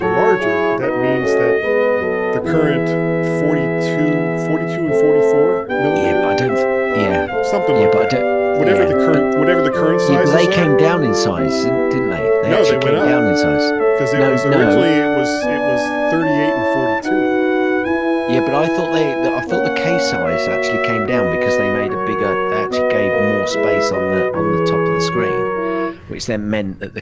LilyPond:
<<
  \new Staff \with { instrumentName = "trumpet" } { \time 4/4 \tempo 4 = 74 cis''4 dis''2 e''4~ | e''2. g''4 | e''8. g''16 f''2 e''4 | d''2 e''2 |
fis''4 e''4 fis''4 gis''4 | a''4 fis''4 gis''2 | fis''4 e''4 dis''4 cis''4 | dis''4 e''8 dis''8 cis''2 | }
  \new Staff \with { instrumentName = "horn" } { \time 4/4 a'8 gis'8 fis'4 b'8 a'8 gis'4~ | gis'2 a'4 g'4~ | g'4 c''4 d''4. c''8~ | c''4 b'8 a'8 g'4 cis''4 |
d''4 cis''4 d''2 | cis''4 b'2. | cis''2 b'4 ais'4 | b'2. ais'4 | }
  \new Staff \with { instrumentName = "horn" } { \time 4/4 fis'8 e'8 dis'8 cis'8 b2~ | b2 c'4 d'4 | c'8 d'8 a'4 g'2 | a'4 g'8 f'8 e'4 a'4~ |
a'2. d'4 | e'4 fis'4 e'2 | cis'4 fis'2.~ | fis'4 e'8 fis'8 gis'4 fis'8 e'8 | }
  \new Staff \with { instrumentName = "tuba" } { \time 4/4 fis4 b8 a8 gis8 fis8 e4~ | e2 a4 b4 | c'8 b8 a4 b4 c'4 | f4 g4 c'8 b8 a4 |
d'4 a4 d'4 b4 | cis'4 dis'4 e'2 | ais2 b4 fis4 | b8 ais8 gis8 fis8 e4 fis4 | }
>>